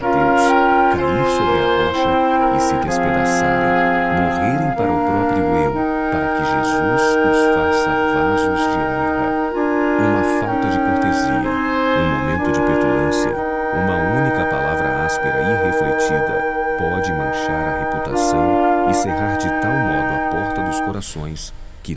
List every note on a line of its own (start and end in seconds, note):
0.00 0.95 C#4
0.00 1.89 F4
0.00 0.96 A#4
0.00 0.47 F5
0.47 0.95 G5
0.96 1.45 C4
0.96 2.40 C5
0.96 1.91 G#5
1.45 1.92 A#3
1.89 2.84 C4
1.89 2.85 E4
1.89 2.88 G5
2.40 2.85 A#4
2.84 4.75 F3
2.84 4.77 C4
2.84 4.76 G#4
2.84 5.73 F5
4.75 5.70 A#3
4.75 5.71 D4
4.75 11.43 A#4
5.71 9.51 D#4
5.71 6.68 D#4
5.71 9.53 G5
6.68 8.57 D#3
8.57 9.52 D#4
9.51 10.45 D4
9.51 10.46 F4
9.51 10.47 G#5
10.45 11.40 C#4
10.45 12.36 D#4
10.45 11.42 G5
11.42 12.37 C4
11.42 12.38 C5
11.42 13.32 G#5
12.37 13.32 D4
12.37 13.36 F4
12.37 20.95 A#4
13.32 15.21 D#4
13.32 18.08 D#4
13.32 18.08 G5
15.21 17.12 D#3
17.16 18.10 D#4
18.08 19.05 D4
18.08 19.04 F4
18.08 19.05 F5
19.04 20.94 D#4
19.04 20.96 D#4
19.04 20.96 G5